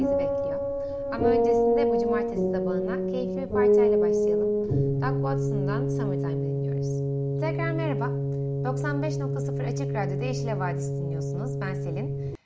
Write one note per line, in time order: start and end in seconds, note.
0.00 1.18 C#4
1.20 2.35 A#3
2.35 3.50 F#3
3.50 4.68 G#3
4.70 12.34 C#3